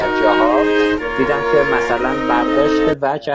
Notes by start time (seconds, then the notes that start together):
0.00 D#4 F#4 A#4
0.49 G#4 C5
0.97 A#3 F4 A#4 C#5
1.97 C4 D#4 D#5
2.46 A4